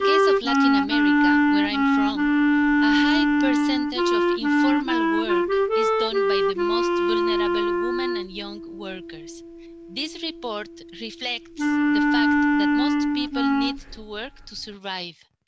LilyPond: \new Staff \with { instrumentName = "clarinet" } { \time 4/4 \tempo 4 = 140 g'4 cis'4 d'2 | cis'4 d'2.~ | d'4~ d'16 f'4 d'4 e'8.~ | e'16 f'8 g'8 a'4 g'4 f'8.~ |
f'2.~ f'16 e'8.~ | e'1~ | e'2. d'4~ | d'2. cis'4 | }